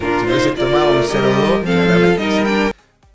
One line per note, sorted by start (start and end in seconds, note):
0.00 0.52 A#2
0.00 0.27 D4
0.00 0.55 F4
0.00 0.27 A#4
0.27 0.54 D#4
0.27 0.54 C5
0.56 0.82 A#3
0.56 1.08 F4
0.56 1.66 A#4
0.56 1.07 D5
0.82 1.09 A3
1.07 1.61 G3
1.07 1.63 G4
1.07 1.62 D#5
1.61 2.15 F3
1.61 1.90 C4
1.61 2.20 A4
1.61 2.17 F5
1.92 2.18 F4
2.16 2.71 G3
2.16 2.45 D#4
2.16 2.71 A#4
2.16 2.44 D#5
2.44 2.71 D4
2.44 2.71 G5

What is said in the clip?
Si lo hubieses tomado un 0.2, claramente, sí.